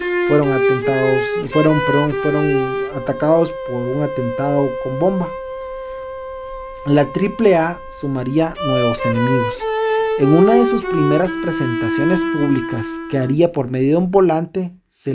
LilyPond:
\new Staff \with { instrumentName = "violin" } { \time 4/4 \tempo 4 = 144 f'4 g'4 gis'4. c''8 | b'4 g'2 c''4~ | c''1~ | c''1~ |
c''1~ | c''8 d''4 c''8 b'4 a'4~ | a'8 g'4. fis'4 e'4~ | e'1 | }